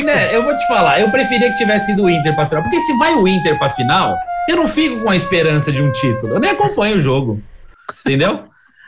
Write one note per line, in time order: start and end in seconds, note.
0.00 0.50 D#5
0.50 0.97 F5
0.97 1.97 G5
2.01 2.23 F5
2.23 2.48 G5
2.50 2.73 G#5
2.73 3.23 A#5
3.24 3.74 G#5
3.74 4.24 F#5
4.25 4.48 F5
4.48 4.73 D#5
4.74 5.73 C#5
5.73 6.23 C5
6.24 6.74 C#5